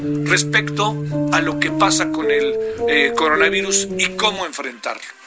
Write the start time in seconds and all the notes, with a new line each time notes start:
0.00 D3
1.11 D4
1.67 D#4
2.21 A3
2.78 A#3
3.33 G3
3.88 F#3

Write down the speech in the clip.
respecto a lo que pasa con el eh, coronavirus y cómo enfrentarlo.